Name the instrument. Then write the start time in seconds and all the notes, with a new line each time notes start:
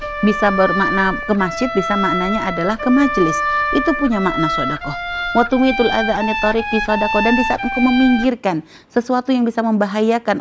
oboe
0.00 D5
1.38 E5
2.78 D5
4.10 E5
4.80 F5
5.51 G5
6.19 A5
6.57 G#5
6.88 A5
7.57 G5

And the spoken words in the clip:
bisa bermakna ke masjid bisa maknanya adalah ke majelis itu punya makna sedekah wa tumitul adza an tariqi sedekah dan di saat engkau meminggirkan sesuatu yang bisa membahayakan